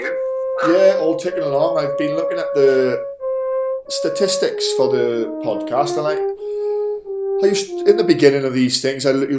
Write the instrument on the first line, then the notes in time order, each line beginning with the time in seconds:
horn
0.00 C5
1.27 C#5
3.19 C5
3.85 C#5
4.48 G#4
5.12 D#4
5.75 F4
6.04 G4
6.37 G#4
7.04 G4
7.67 F4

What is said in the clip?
you? Yeah, all ticking along. I've been looking at the statistics for the podcast, and I I used in the beginning of these things, I you